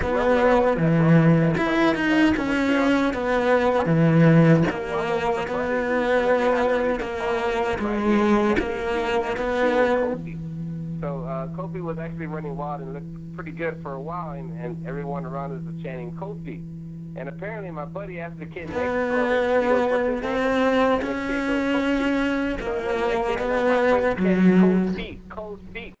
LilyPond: \new Staff \with { instrumentName = "cello" } { \time 4/4 \tempo 4 = 77 b4 e4 e'8 dis'8 cis'4 | b4 e4 ais4 b4~ | b4 ais4 gis4 ais4 | b4 e2.~ |
e1~ | e1 | b2 c'4 cis'4~ | cis'4 ais4 b4 fis4 | }